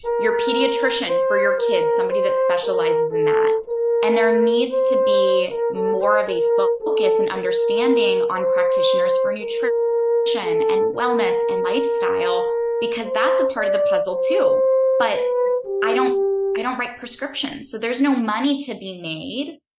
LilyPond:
\new Staff \with { instrumentName = "horn" } { \time 4/4 \tempo 4 = 115 ais'2 c''4 ais'4 | c''4 ais'4 a'4 ais'4~ | ais'4 c''4. ais'8 a'8 c''8 | ais'4 a'4 ais'2 |
c''2 ais'2 | a'4 ais'2.~ | ais'4 c''4 d''4 c''4~ | c''4 b'4 g'2 | }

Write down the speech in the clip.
your pediatrician for your kids, somebody that specializes in that. And there needs to be more of a focus and understanding on practitioners for nutrition and wellness and lifestyle because that's a part of the puzzle too. But I don't, I don't write prescriptions. So there's no money to be made